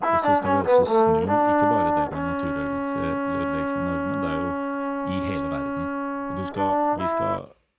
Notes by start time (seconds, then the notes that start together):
0.02 E4
0.23 D4
0.43 C#4
0.64 B3
0.87 A3
1.27 D4
2.12 C#4
6.56 D4
6.98 E4